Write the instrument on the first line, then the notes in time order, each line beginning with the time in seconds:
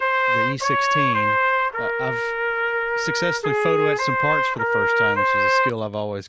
trumpet
0.00 C5
0.60 C#5
1.14 C5
1.73 A#4
3.43 G#4
3.98 C5
4.59 A#4
5.16 C5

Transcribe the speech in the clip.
the e16 uh, i've successfully photo etched some parts for the first time which is a skill i've always